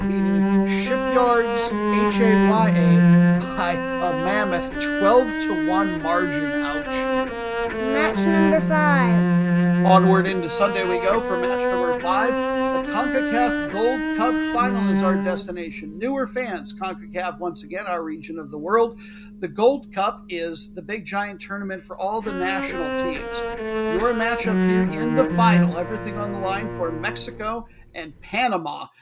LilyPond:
\new Staff \with { instrumentName = "cello" } { \time 4/4 \tempo 4 = 70 g4 c'8 ais8 gis8 g8 f4 | c'4. d'8 dis'4 d'4 | c'8 ais8 a8 g8 f2 | ais4 b4 c'4 d'4 |
dis'4 g4 gis2~ | gis1~ | gis2 cis'8 c'8 ais8 a8 | ais8 fis8 dis8 f8 ais,2 | }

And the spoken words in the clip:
beating Shipyards H A Y A by a mammoth 12 to 1 margin. Ouch. Match number five. Onward into Sunday we go for match number five. The CONCACAF Gold Cup final is our destination. Newer fans, CONCACAF, once again, our region of the world. The Gold Cup is the big giant tournament for all the national teams your matchup here in the final. Everything on the line for Mexico and Panama.